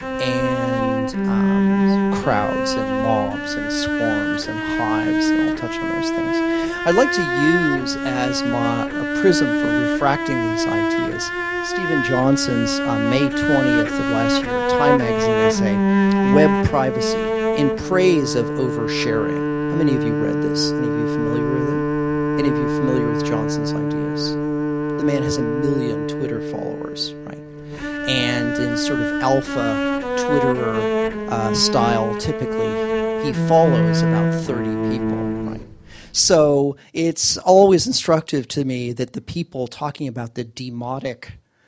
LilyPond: \new Staff \with { instrumentName = "cello" } { \time 4/4 \tempo 4 = 54 c'4 g4 c'4 d'4 | dis'4 e'4 f'4 cis'4 | d'4 e'4 f'4 cis'4 | d'8 cis'8 b8 a8 g4 a4 |
d1~ | d1~ | d4 d'4. cis'8 b8 a8 | gis4 a4 e4 a,4 | }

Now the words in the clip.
and um, crowds and mobs and swarms and hives, and I'll touch on those things. I'd like to use as my a prism for refracting these ideas Steven Johnson's uh, May 20th of last year Time magazine essay, Web Privacy, in praise of oversharing. How many of you read this? Any of you familiar with it? Any of you familiar with Johnson's ideas? The man has a million Twitter followers, right? And in sort of alpha Twitterer uh, style, typically, he follows about 30 people, right? So it's always instructive to me that the people talking about the demotic,